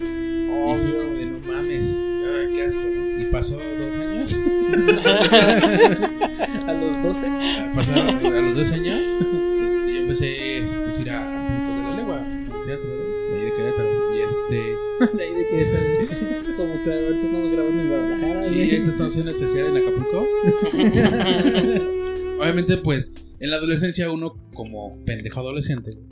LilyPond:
\new Staff \with { instrumentName = "viola" } { \time 4/4 \tempo 4 = 84 e'2 f'2~ | f'4 dis'4 f'4 dis'4~ | dis'4 cis'2 c'8 f'8 | e'16 f'2~ f'16 dis'4 cis'8~ |
cis'4. gis'2~ gis'8~ | gis'4. a'4 dis'8 e'4~ | e'2. fis'4 | gis'4 fis'2. | }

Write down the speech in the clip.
Y fue como de no mames. Ay, qué asco, ¿no? Y pasó dos años. a los 12. Ah, Pasaron a los dos años. Este, yo empecé pues, a ir a, a Cómicos de la Legua, un teatro de ahí, de ahí de Querétaro. Y este. De ahí de Querétaro. Como claro, ahorita estamos grabando en Guadalajara, Sí, güey. esta estamos haciendo especial en Acapulco. Obviamente, pues, en la adolescencia uno, como pendejo adolescente,